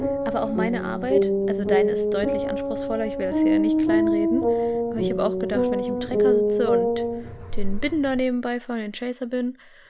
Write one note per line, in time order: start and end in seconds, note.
0.00 0.55 C#4
0.55 1.09 F#3
1.09 1.64 G3
1.65 2.21 G#3
2.23 3.31 C#4
3.31 3.86 D#4
3.87 4.42 E4
4.42 4.97 A#3
4.98 5.53 F#3
5.53 6.09 B3
6.12 6.65 G#3
6.65 7.21 A#3